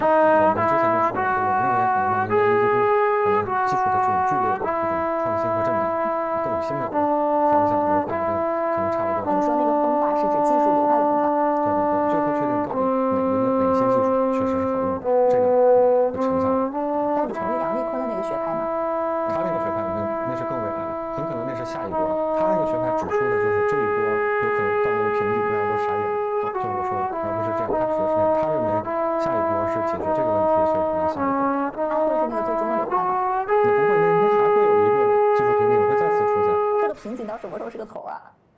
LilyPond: \new Staff \with { instrumentName = "trombone" } { \time 4/4 \tempo 4 = 52 dis'8 e'8 fis'4 gis'4 fis'4 | e'2 d'4 e'4 | d'2. c'4~ | c'4 b4 c'8 d'8 e'4~ |
e'2. dis'4 | gis'2. fis'8 e'8 | dis'4 e'4 dis'4 cis'8 dis'8 | e'8 fis'8 gis'2. | }